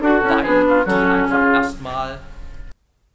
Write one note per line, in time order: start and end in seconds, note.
0.00 0.21 D4
0.00 0.22 F#4
0.00 0.42 F#4
0.00 0.42 A4
0.23 0.44 C#4
0.23 0.43 E4
0.42 0.85 B3
0.42 0.85 D4
0.42 0.63 G#4
0.42 0.85 B4
0.68 0.85 F4
0.85 1.27 F#3
0.85 1.70 C#4
0.85 1.27 F#4
0.85 1.28 A4
1.28 1.70 C#3
1.28 1.72 F4
1.28 1.70 G#4